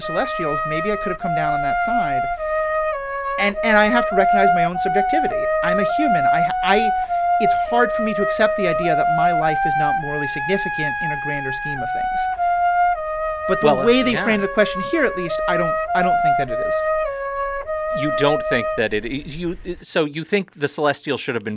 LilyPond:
\new Staff \with { instrumentName = "flute" } { \time 4/4 \tempo 4 = 102 dis''2 f''2 | dis''4 cis''4 dis''4 f''4 | fis''4 dis''4 f''4 fis''4 | f''4 dis''2 f''4 |
g''4 gis''2. | fis''4 f''4 dis''2 | cis''2 dis''4 f''4 | dis''4 cis''4 dis''2 | }